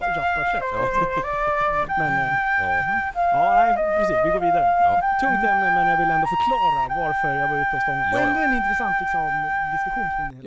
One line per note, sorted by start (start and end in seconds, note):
0.01 0.61 F5
0.61 1.23 C5
1.23 1.86 D5
1.88 3.13 G5
3.14 3.76 F5
3.76 4.38 D#5
4.39 5.01 F5
5.01 6.24 G5
6.24 6.87 A#5
6.88 10.30 G5